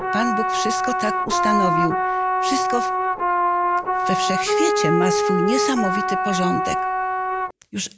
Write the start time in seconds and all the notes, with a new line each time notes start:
0.00 F#4
1.29 F4
1.90 F#4
3.19 F4
3.86 F#4
4.46 G#4
5.76 F#4